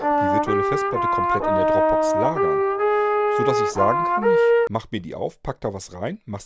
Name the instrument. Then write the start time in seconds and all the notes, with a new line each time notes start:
trombone
0.00 D4
0.46 G4
0.93 F4
1.41 D#4
2.35 G4
2.78 G#4
3.78 F4
4.21 A#4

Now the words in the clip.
die virtuelle Festplatte komplett in der Dropbox lagern, so dass ich sagen kann, ich mache mir die auf, pack da was rein, mache